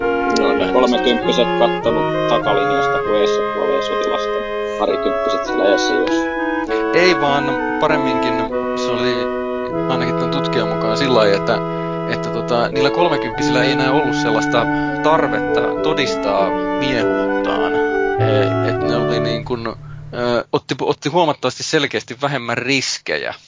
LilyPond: <<
  \new Staff \with { instrumentName = "clarinet" } { \time 4/4 \tempo 4 = 99 ais'4. c''8 cis''4 dis''4 | f''4 dis''2. | e''4 fis''4 gis''4 fis''4~ | fis''4 e''4 dis''2 |
e''1~ | e''4 cis''4 fis''2~ | fis''2 e''4 d''4 | e''8 fis''16 g''16 fis''4 e''4 d''4 | }
  \new Staff \with { instrumentName = "flute" } { \time 4/4 f'4 fis'4 gis'4 ais'8 c''8 | cis''4 c''2. | cis''4 b'2 cis''4 | b'8 a'4. b'2~ |
b'1~ | b'4 a'2.~ | a'4 b'4. a'4. | b'4 a'8 g'4 fis'4. | }
  \new Staff \with { instrumentName = "clarinet" } { \time 4/4 cis'4. dis'8 f'4 fis'4 | gis'1~ | gis'4 fis'4 e'8 dis'8 e'4 | dis'4 e'4 fis'2 |
gis'1~ | gis'4 e'4 d'2~ | d'2~ d'8 cis'8 d'4~ | d'2 cis'4 a4 | }
  \new Staff \with { instrumentName = "tuba" } { \time 4/4 ais8 gis8 fis4 f4 dis4 | cis4 gis2. | cis'4 dis'4 e'4 a4 | b4 c'4 b2 |
e1~ | e4 a4 d2 | d'8 cis'8 b8 a8 g8 a8 fis4 | g4 a4 a,4 d4 | }
>>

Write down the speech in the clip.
No ne kolmekymppiset kattonut takalinjasta, kun eessä kuolee sotilasta. Parikymppiset siellä eessä jos. Ei vaan paremminkin se oli ainakin tämän tutkijan mukaan sillä lailla, että, että tota, niillä kolmekymppisillä ei enää ollut sellaista tarvetta todistaa miehuuttaan. E, että ne oli niin kuin, otti, otti huomattavasti selkeästi vähemmän riskejä.